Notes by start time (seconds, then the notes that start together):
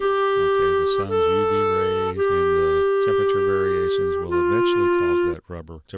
0.00 G4
1.08 A4
2.15 G4
4.28 F4